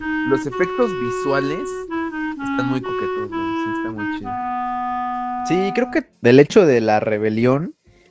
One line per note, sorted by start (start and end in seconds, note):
0.00 0.45 D#4
0.49 1.88 F#4
1.88 2.10 E4
2.10 2.34 D#4
2.36 2.80 C#4
2.80 3.27 F#4
3.29 3.94 E4
3.94 4.18 D#4
4.22 5.98 B3